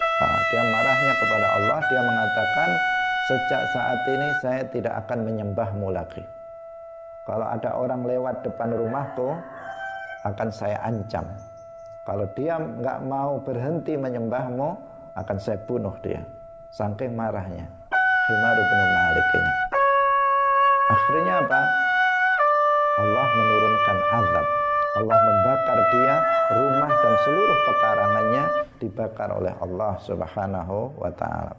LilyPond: \new Staff \with { instrumentName = "trumpet" } { \time 4/4 \tempo 4 = 67 e''2 fis''2~ | fis''4 e''2.~ | e''1~ | e''1~ |
e''1 | fis''2 cis''2 | fis''4 d''2. | e''2 d''2 | }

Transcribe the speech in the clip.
Dia marahnya kepada Allah, dia mengatakan, sejak saat ini saya tidak akan menyembahmu lagi. Kalau ada orang lewat depan rumahku, akan saya ancam. Kalau dia nggak mau berhenti menyembahmu, akan saya bunuh dia. Saking marahnya. Khimaru bin Malik ini. Akhirnya apa? Allah menurunkan azab. Allah membakar dia, rumah dan seluruh pekarangannya dibakar oleh Allah Subhanahu wa taala.